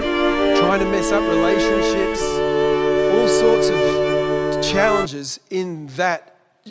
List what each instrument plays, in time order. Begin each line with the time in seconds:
0.00 cello A#3, viola D4, violin F4 D5
0.37 violin G4
0.71 cello A3, viola E4, violin A4 C#5
2.17 cello D3, viola F#4, violin D5
4.71 viola G4, violin E5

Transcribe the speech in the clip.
trying to mess up relationships, all sorts of challenges in that